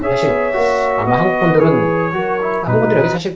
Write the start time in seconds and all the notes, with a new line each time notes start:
0.00 C#4 G#4 C#5 E5
0.26 B3
0.53 A#3 F#4
1.04 B3 B4 D#5
1.58 E3 G#4 C#5
2.12 F#3 F#4 A#4
2.41 E4
2.66 B2 D#4 F#4 B4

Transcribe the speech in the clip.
예. 사실 아마 한국 분들은 한국 분들 여기 사실